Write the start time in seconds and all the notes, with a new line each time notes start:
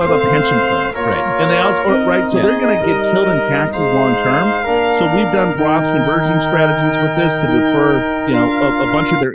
0.00 A3 C4 C5 F5
0.93 A#3 F4 A#4 C#5
1.86 C4 D#4 D#5
2.33 G#4
2.79 G3 A#4
3.72 G#3 C5 F5
4.64 A#3 D4 A#4
5.55 D#3 D#4 G5
7.44 D#4
8.30 D4 F4 F5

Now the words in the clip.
have a pension plan. Right. And they also, or, right. So yeah. they're going to get killed in taxes long term. So we've done Roth conversion strategies with this to defer, you know, a, a, bunch of their